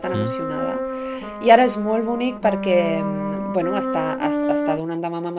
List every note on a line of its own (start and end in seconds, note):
0.01 1.21 C4
1.21 2.41 G#3
2.41 3.59 G3
3.59 4.19 C4
4.19 4.79 D4